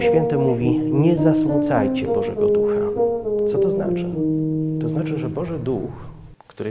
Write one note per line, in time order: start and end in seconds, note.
0.00 0.59 A#3
0.60 1.17 D#3
1.17 1.47 D#4
1.48 1.75 D4
1.75 2.04 C4
2.06 2.35 A#3
2.35 2.94 G#3
2.96 3.23 A#3
3.23 3.53 G#3
3.54 3.84 G3
3.86 4.12 F3
4.12 5.31 D#3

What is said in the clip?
Święte mówi: Nie zasmucajcie Bożego Ducha. Co to znaczy? To znaczy, że Boży Duch, który